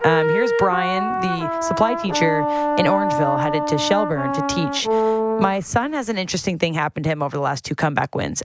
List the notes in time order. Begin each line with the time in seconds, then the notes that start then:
0.00 A#4
0.70 F#4
1.39 E4
2.09 D4
4.14 C#4
4.82 A3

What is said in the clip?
Um, here's Brian, the supply teacher in Orangeville, headed to Shelburne to teach. My son has an interesting thing happen to him over the last two comeback wins.